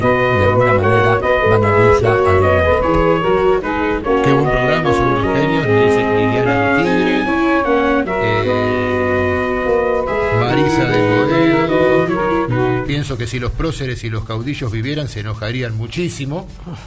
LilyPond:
<<
  \new Staff \with { instrumentName = "trumpet" } { \time 4/4 \tempo 4 = 149 dis''4. e''8 fis''4 dis''4 | e''4 fis''8 e''8 dis''4 cis''4~ | cis''4 b'4 cis''4 dis''4 | cis''4 dis''2. |
f''4 gis''2 fis''4 | e''4 dis''2.~ | dis''4 e''4 fis''2 | e''4 dis''4 cis''4 b'4 | }
  \new Staff \with { instrumentName = "saxophone" } { \time 4/4 b'2 cis''4 b'4~ | b'4 cis''4. b'4. | ais'4 gis'4 fis'2 | f'4 ais'4 gis'2~ |
gis'2 cis''2 | ais'4 b'2.~ | b'2 ais'4 b'4~ | b'8 ais'8 b'4 ais'4 fis'4 | }
  \new Staff \with { instrumentName = "viola" } { \time 4/4 fis'1 | gis'4 fis'4. gis'16 a'16 gis'4 | fis'4 dis'4 cis'4 b4 | cis'2 c'2 |
cis'4 dis'4 e'4 cis'4 | fis'1~ | fis'4 gis'4 fis'8 e'8 dis'4 | e'4 fis'4 e'16 dis'16 e'8 dis'4 | }
  \new Staff \with { instrumentName = "tuba" } { \time 4/4 b,4 b4 ais4 b8 a8 | gis4 ais4 b4 e4 | fis4 gis4 ais4 b4 | ais8 gis8 fis4 gis2 |
cis'4 c'4 cis'4 ais4 | fis4 b2. | ais4 gis4 dis4 gis4 | cis4 dis8 e8 fis4 b,4 | }
>>